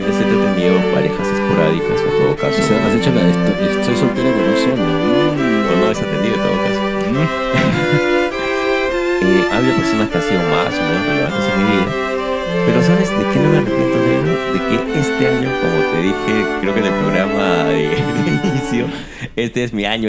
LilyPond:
<<
  \new Staff \with { instrumentName = "violin" } { \time 4/4 \tempo 4 = 101 d''2 b'4 a'4 | e''4 d''2 c''4 | d''4 e''4 d''2 | e''4 f''4 g''4 a''4~ |
a''4 f''4 g''4 f''4 | e''8 d''2~ d''8 c''4 | e''4 fis''4 g''4 fis''4 | e''2 fis''2 | }
  \new Staff \with { instrumentName = "violin" } { \time 4/4 g'4 a'4 g'4 fis'16 g'16 fis'8 | a'2 g'8 f'8 e'4 | d'4 g'8 a'8 b'2 | c''4 b'4 c''4. d''8 |
e''4 d''2 c''8 b'8 | c''2 b'4 g'4~ | g'4 a'4 g'4 fis'4 | b'4 a'2. | }
  \new Staff \with { instrumentName = "viola" } { \time 4/4 b4 a8 d'2~ d'8 | c'2 b4 c'4 | g'8 f'8 e'8 fis'8 g'2~ | g'4 f'4 g'4 f'4 |
e'4 a'4 d'4 g'4~ | g'4 a'4 g'8 f'8 e'4 | c'2 d'2~ | d'4 cis'4 d'4 cis'4 | }
  \new Staff \with { instrumentName = "cello" } { \time 4/4 g4 fis4 g4 d4 | a8 g8 f4 g4 a4 | b4 c'4 g2 | c'4 d'4 e'4 f'4 |
cis'4 d'8 c'8 b8 a8 g4 | c'4 f4 g4 c4 | c'8 b8 a4 b4 a4 | g4 a4 d2 | }
>>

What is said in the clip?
bien es cierto, he tenido parejas esporádicas, o en todo caso, O sea, has hecho la de esto- estoy soltero pero no solo. Mm. o no desatendido en todo caso. Mm. Eh, ha habido personas que han sido más o menos relevantes en mi vida. Pero ¿sabes de qué no me arrepiento, negro? De que este año, como te dije, creo que en el programa de, de inicio, este es mi año